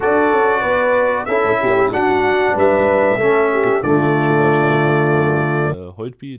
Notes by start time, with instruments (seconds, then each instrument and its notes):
0.00 tuba D4, trombone F#4, horn A4, trumpet D5
0.32 tuba C#4
0.61 tuba B3, horn B4
1.25 tuba C#4, trombone E4, horn A4, trumpet E5
1.60 horn G4
1.91 trombone D4, tuba D4, horn F#4, trumpet F#5
2.54 tuba G3, horn B4, trumpet E5
3.17 tuba A3, trombone C#4, horn A4
3.52 horn G4
3.82 tuba D3, trombone A3, horn F4, trumpet D5